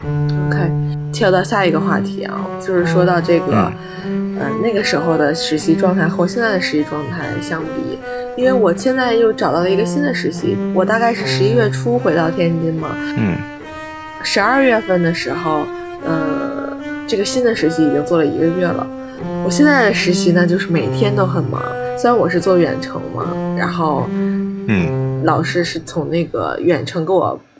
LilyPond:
\new Staff \with { instrumentName = "double bass" } { \time 4/4 \tempo 4 = 75 d2 g4 fis8 e8 | fis4 g8 a8 b4 g4 | c'8 dis'8 d'8 c'8 b8 g8 c'4 | f4 g4 c4 c'4 |
d'4 dis'4 e'4 f'4 | cis'4 d'8 c'8 b4 c'4 | f4 g4 c4 b4 | c'4 f4 g4 c4 | }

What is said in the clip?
，OK，跳到下一个话题啊，就是说到这个，嗯呃，那个时候的实习状态和现在的实习状态相比，因为我现在又找到了一个新的实习，我大概是十一月初回到天津嘛，嗯十二月份的时候，呃，这个新的实习已经做了一个月了。我现在的实习呢，就是每天都很忙。虽然我是做远程嘛，然后嗯老师是从那个远程给我